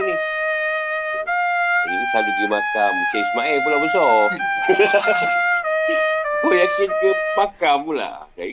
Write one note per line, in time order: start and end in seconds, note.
0.00 1.25 D#5
1.26 1.87 F5
1.87 2.49 G5
2.50 3.12 G#5
3.12 4.38 F5
4.38 5.00 G5
5.02 5.63 F5
5.63 6.24 D#5
6.24 6.86 D5
6.88 7.50 D#5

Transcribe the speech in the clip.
ni? Saya ni selalu pergi makam. Syed Ismail pula besar. Kau yakin ke makam pula? Saya